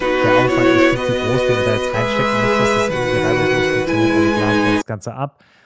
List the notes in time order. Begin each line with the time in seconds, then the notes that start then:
0.00 B3 D#4 F#4 B4
0.47 E4 C#5
0.95 F#4 B4 D#5
1.93 G#3 G#4 E5
2.89 D#3 F#4 F#5
3.86 G#3 E4 G#5
4.35 D#4